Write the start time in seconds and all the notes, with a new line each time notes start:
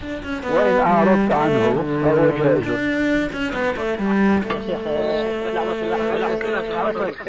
0.00 D4
0.23 C#4
0.42 B3
0.87 G3
1.32 A3
1.75 D3
2.64 D4
3.32 C#4
3.53 B3
3.76 A3
3.98 G3
4.43 A3